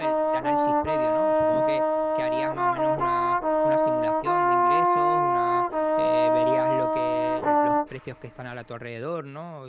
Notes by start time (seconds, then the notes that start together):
0.00 D#4
0.43 D4
0.85 D#4
2.56 F4
2.77 D#4
2.99 F4
3.42 D#4
4.25 F4
5.72 D#4
7.44 D4